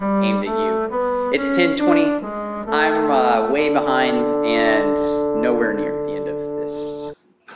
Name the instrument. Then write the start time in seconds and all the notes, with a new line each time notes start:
bassoon
0.00 G3
0.44 A3
0.90 B3
1.35 C#4
1.78 D4
2.21 G#3
2.65 A3
3.56 D3